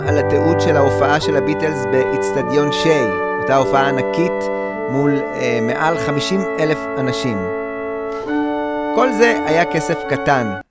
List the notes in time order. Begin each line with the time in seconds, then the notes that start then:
0.00 G2 B3 D4 G4
1.19 G3 D4 G4 B4
2.38 F#3 A4 D5
3.56 G3 B4 E5
4.73 A3 A4
5.90 C#4
8.25 D4 F#5
9.47 C#4
10.03 C#4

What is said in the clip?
על התיעוד של ההופעה של הביטלס באיצטדיון שיי, אותה הופעה ענקית מול אה, מעל 50 אלף אנשים. כל זה היה כסף קטן.